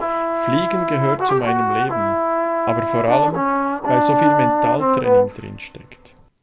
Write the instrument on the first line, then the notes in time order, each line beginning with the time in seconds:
trombone
0.00 E4
1.20 F#4
1.29 G4
1.45 F#4
1.89 E4
3.08 D4
3.34 C#4
3.85 D4
4.78 C4
5.02 B3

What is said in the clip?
Fliegen gehört zu meinem Leben, aber vor allem, weil so viel Mentaltraining drinsteckt.